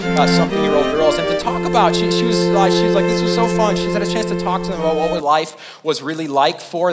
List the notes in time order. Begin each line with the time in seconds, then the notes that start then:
0.00 F3 C4 A4 F5
0.49 G3 A#3 G4 D#5
0.72 A3 C4
0.94 A#3 D4 F4 D5
1.21 D#4 G4
1.43 F3 F4 A4 C5
4.76 D#4 D#5